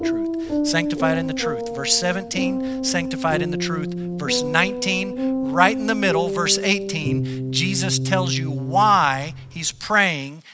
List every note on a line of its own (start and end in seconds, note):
0.00 0.47 E4
0.49 0.95 D4
0.98 1.39 C4
1.39 2.33 A#3
2.36 3.29 C4
3.30 4.24 F3
4.25 5.16 B3
5.16 6.06 C4
6.06 7.00 G3
7.04 8.91 C3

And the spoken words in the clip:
truth. Sanctified in the truth. Verse 17, sanctified in the truth. Verse 19, right in the middle, verse 18, Jesus tells you why he's praying